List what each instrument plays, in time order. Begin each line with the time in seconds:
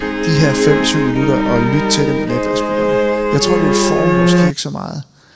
0.00 cello G#3, viola C4, violin D#4 G#4
1.13 cello G3, viola D#4, violin A#4
2.27 cello G#3, violin G#4 C5
3.38 cello G3, viola F4, violin C#5
4.00 cello F3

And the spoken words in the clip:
de her 5-7 minutter og lytte til dem i netværksgrupperne. Jeg tror, det vil forme vores kirke så meget,